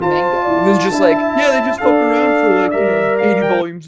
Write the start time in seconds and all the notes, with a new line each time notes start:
0.00 F4 C5 A5
0.42 E4 D5
0.89 D4 E4 E5
1.35 C#4
1.78 D4 A4 D5 F5
2.70 G3 A#4 E5
3.18 F5
3.41 G5